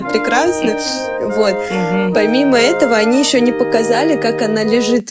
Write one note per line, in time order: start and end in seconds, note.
0.00 0.45 D4
0.00 0.42 F4
0.00 0.86 A#4
0.00 0.39 F5
0.39 1.69 D#4
0.39 1.22 G5
0.46 0.65 D#4
0.65 0.84 D4
0.84 1.04 C4
0.84 1.70 C5
1.04 1.25 A#3
1.26 1.68 G#3
1.26 2.12 F5
1.69 2.09 A#3
1.69 2.11 D4
1.69 2.53 A#4
2.09 2.50 D#3
2.09 2.94 D#4
2.09 2.53 G5
2.52 2.93 G#3
2.52 2.93 C5
2.52 3.12 F5
2.93 3.34 A#3
2.93 3.32 D4
2.93 3.34 A#4
3.12 5.00 D#5
3.32 4.59 D#3
3.32 4.57 A#3
3.32 4.59 G4
4.61 5.00 G#3
4.61 5.00 B3
4.61 5.00 G#4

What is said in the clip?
прекрасны. Вот. Помимо этого, они еще не показали, как она лежит